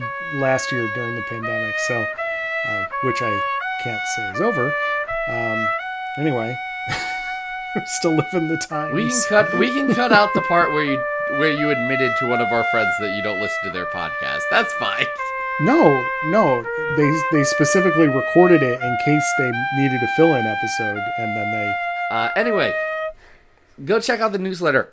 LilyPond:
\new Staff \with { instrumentName = "trumpet" } { \time 4/4 \tempo 4 = 83 cis''2 dis''4 e''4 | cis''4 fis''4 d''4 e''4 | fis''1 | d''2 c''4 d''4 |
e''4 f''4 e''4 d''4~ | d''4 c''2 ais'8 c''8 | d''4 dis''4 f''4 g''4~ | g''4 f''2 dis''4 | }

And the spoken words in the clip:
last year during the pandemic. So, uh, which I can't say is over. Um, anyway, still living the times. We can cut. We can cut out the part where you where you admitted to one of our friends that you don't listen to their podcast. That's fine. No, no, they they specifically recorded it in case they needed a fill-in episode, and then they. Uh, anyway, go check out the newsletter.